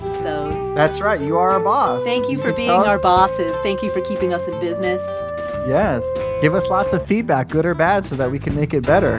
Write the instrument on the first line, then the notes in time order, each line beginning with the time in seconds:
horn
0.00 G4
1.17 A4
1.80 B4
2.35 C5
4.68 D5
5.88 C5